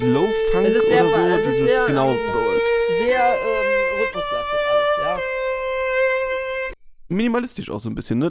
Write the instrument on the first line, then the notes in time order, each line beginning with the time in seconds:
violin
0.00 A4
2.05 A#4
3.09 C5
4.13 D5
5.15 C5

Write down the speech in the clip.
Low Funk ist sehr oder so? Dieses, sehr, genau, ähm, Sehr ähm, rhythmuslastig alles, ja. Minimalistisch auch so ein bisschen, ne?